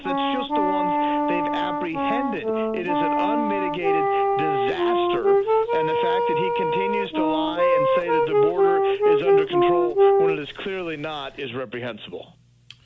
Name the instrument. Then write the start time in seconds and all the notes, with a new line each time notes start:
saxophone
0.00 C#4
0.46 D4
1.89 C#4
2.38 A3
2.84 D4
3.79 G4
4.73 F4
5.20 G4
5.43 A4
5.65 A#4
7.10 D#4
7.55 C5
8.05 A#4
8.28 G#4
8.53 G4
8.97 G#4
9.21 G4
9.48 F4
9.92 G4